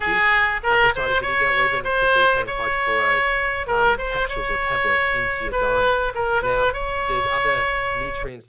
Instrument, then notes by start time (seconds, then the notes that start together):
oboe
0.00 G#4
0.63 A#4
0.95 C5
1.21 C#5
1.84 C5
2.46 C#5
3.67 A#4
3.98 C5
4.29 C#5
5.51 B4
6.14 A#4
6.42 B4
6.73 C#5